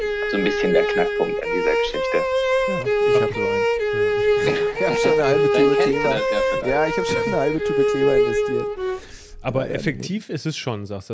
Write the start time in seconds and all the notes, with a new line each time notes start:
0.00 G#4
1.42 A#4
1.92 C5
2.84 G#4
3.33 A#4
3.79 G#4
4.74 A#4
5.21 G#4
5.92 A#4
6.15 C5
6.64 A#4
7.57 G#4
8.76 F#4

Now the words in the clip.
so ein bisschen der Knackpunkt an dieser Geschichte. Ja, ich habe so einen. Ja. ich habe schon eine halbe Tube Kleber. Ja, ja, ich habe schon eine halbe Tube Kleber investiert. Aber effektiv ist es schon, sagst du.